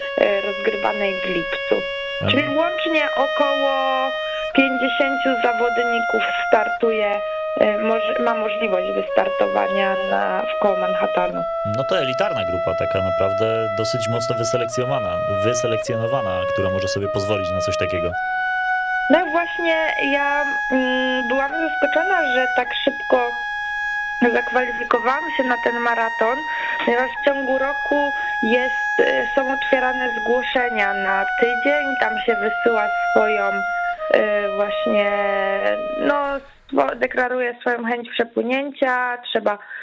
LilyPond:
\new Staff \with { instrumentName = "clarinet" } { \time 4/4 \tempo 4 = 53 cis''2 dis''2 | f''2 dis''2 | cis''4 dis''4 e''2~ | e''4 dis''4 cis''4 dis''4 |
fis''4 gis''2 fis''4 | gis''2 ais''2 | gis''2. fis''4~ | fis''8 f''4. dis''2 | }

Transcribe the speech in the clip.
e, rozgrywanej w lipcu. Czyli łącznie około 50 zawodników startuje ma możliwość wystartowania na, w koło Manhattanu. No to elitarna grupa, taka naprawdę dosyć mocno wyselekcjonowana, wyselekcjonowana, która może sobie pozwolić na coś takiego. No i właśnie ja mm, byłam zaskoczona, że tak szybko zakwalifikowałam się na ten maraton, ponieważ w ciągu roku jest, e, są otwierane zgłoszenia na tydzień, tam się wysyła swoją e, właśnie no deklaruje swoją chęć przepłynięcia, trzeba